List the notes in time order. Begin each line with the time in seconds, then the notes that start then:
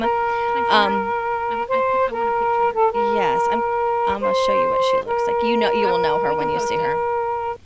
0.01 A#4
1.68 C5
2.10 A#4
2.73 A4
2.91 A#4
4.20 C5
5.05 A#4